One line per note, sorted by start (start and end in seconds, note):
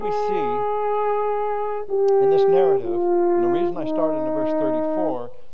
0.00 1.87 G#4
1.88 2.82 G4
2.83 3.74 F4
3.74 5.15 D#4